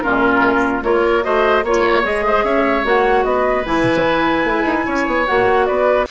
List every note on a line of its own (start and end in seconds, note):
0.00 0.83 A#2
0.00 0.83 C#4
0.00 0.83 F4
0.00 0.81 A#4
0.83 1.23 A#3
0.83 1.22 F4
0.83 1.24 A#4
0.83 1.23 C#5
1.22 1.63 A3
1.22 1.62 F#4
1.22 1.64 C5
1.22 1.64 D#5
1.63 2.03 A#3
1.63 2.02 F4
1.63 2.24 C#5
1.63 2.05 C#5
2.02 2.43 G#3
2.02 2.83 G#4
2.02 2.44 D#5
2.26 2.44 C5
2.43 2.83 C#4
2.43 3.24 C#5
2.43 2.85 E5
2.83 3.24 A#3
2.83 3.64 F#4
2.83 3.24 F#5
3.24 3.64 B3
3.24 4.85 B4
3.24 3.64 D#5
3.64 4.46 E3
3.64 5.25 E4
3.64 5.26 G#5
4.47 4.65 E4
4.65 4.85 D#4
4.85 5.06 C#4
4.85 5.66 C#5
5.06 5.26 B3
5.26 5.69 A#3
5.26 6.06 F#4
5.26 5.65 F#5
5.65 6.06 B3
5.65 6.06 B4
5.65 6.05 D5